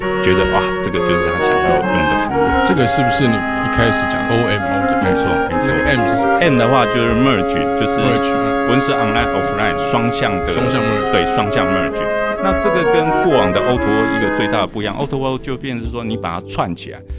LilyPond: <<
  \new Staff \with { instrumentName = "flute" } { \time 4/4 \tempo 4 = 131 cis''2. fis''4 | gis''4 fis''4 f''4 dis''4~ | dis''2 f''4 g''4 | gis''4 f''4 dis''2 |
f''1~ | f''2. gis''4 | fis''4 e''4 dis''4 e''4 | fis''4 dis''4 cis''4 b'4 | }
  \new Staff \with { instrumentName = "oboe" } { \time 4/4 ais'2 cis''2 | c''4 ais'4 gis'2~ | gis'2. ais'4 | gis'4. ais'8 c''2 |
cis''1~ | cis''2. dis''4~ | dis''4 cis''4 c''4 cis''4~ | cis''8 ais'8 gis'8 c''8 gis'2 | }
  \new Staff \with { instrumentName = "clarinet" } { \time 4/4 fis'2 gis'4 fis'4 | dis'4 cis'2 c'4~ | c'2 cis'2 | dis'4 f'8 g'8 gis'2~ |
gis'1~ | gis'1~ | gis'1 | ais'8 fis'8 gis'8 fis'8 e'4 dis'4 | }
  \new Staff \with { instrumentName = "bassoon" } { \time 4/4 fis2 f4 dis8 f8 | fis8 gis8 ais8 c'8 cis'4 gis4~ | gis2 cis'8 c'8 ais4 | c'4 cis'4 gis2 |
cis'1~ | cis'2. c'4~ | c'4 cis'4 gis4 cis'8 b8 | ais8 dis'8 c'8 gis8 cis'4 gis4 | }
>>